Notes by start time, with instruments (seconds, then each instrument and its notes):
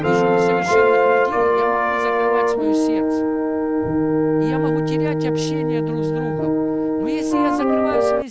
0.00 tuba F3, trombone C4, horn A4, trumpet F5
0.67 tuba A3, trombone F4, horn C5
1.31 tuba A#3, horn A#4, trumpet D5
2.56 trombone D#4, tuba D#4, trumpet G5
3.84 tuba D#3
6.38 tuba D#4
7.30 tuba D4, trombone F4
7.58 tuba C4, trombone G4
7.66 horn D#5
7.91 tuba A#3, horn D5